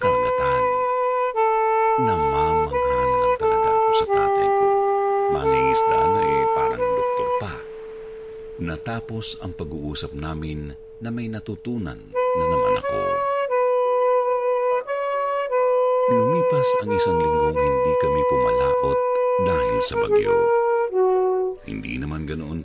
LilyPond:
\new Staff \with { instrumentName = "saxophone" } { \time 4/4 \tempo 4 = 89 b'2 a'2 | b'4 a'4 g'2 | a'2 b'4 a'4~ | a'1~ |
a'2 b'4 cis''4 | b'2 cis''4 b'4~ | b'4 ais'4 b'2~ | b'4. ais'16 gis'16 ais'4 fis'4 | }